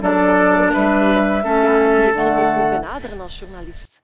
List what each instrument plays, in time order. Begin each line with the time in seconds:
0.00 bassoon F#3, clarinet D4, oboe A4, flute D5
0.72 bassoon G3, oboe B4, flute E5
1.42 bassoon A3, clarinet C#4, oboe A4
2.12 bassoon D3, clarinet A3, flute F#5